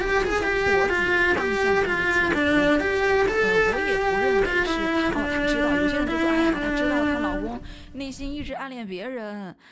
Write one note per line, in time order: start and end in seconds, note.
0.00 0.23 G4
0.24 0.43 G#4
0.43 0.89 G4
0.89 1.36 F4
1.37 1.84 G4
1.85 2.32 F4
2.33 2.80 D4
2.80 3.26 G4
3.28 3.73 A4
3.73 4.43 G4
4.45 4.66 F4
4.66 5.13 E4
5.13 6.07 D4
6.07 6.53 E4
6.53 7.46 D4